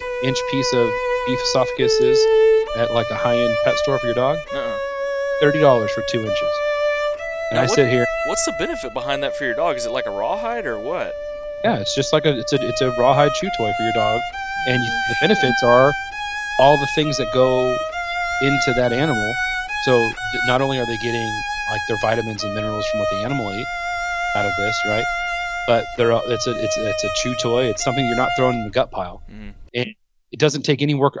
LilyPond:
\new Staff \with { instrumentName = "violin" } { \time 4/4 \tempo 4 = 67 b'2 a'4 d''4~ | d''4 cis''2 d''4 | e''2 d''2~ | d''2 dis''4 f''4 |
g''2 gis''4 dis''4 | f''4 fis''4 gis''8 fis''8 gis''4~ | gis''4 dis''4 f''2~ | f''4 dis''2 f''4 | }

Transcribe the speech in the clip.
inch piece of beef esophagus is at like a high end pet store for your dog? Thirty dollars for two inches. And Now I what- sit here. What's the benefit behind that for your dog? Is it like a rawhide or what? Yeah, it's just like a it's a it's a rawhide chew toy for your dog. and you, the benefits are all the things that go into that animal. So th- not only are they getting like their vitamins and minerals from what the animal ate out of this, right? But they're all- it's a it's it's a chew toy. It's something you're not throwing in the gut pile. Mhm. It doesn't take any work.